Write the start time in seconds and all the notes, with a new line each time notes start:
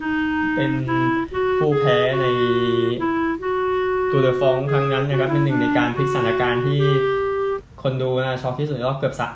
0.00 D#4
0.84 E4
1.30 F#4
1.67 G#4
2.09 F#4
2.97 E4
3.39 F#4
4.63 G#4
5.10 F#4
5.27 E4
5.47 D4
5.93 F#4
6.76 G4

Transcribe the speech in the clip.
เป็นผู้แพ้ในตัวเดอะฟองครั้งนั้นนะครับ เป็นหนึ่งในการพลิกสถานการณ์ที่คนดูนะช็อกที่สุดก็เกือบ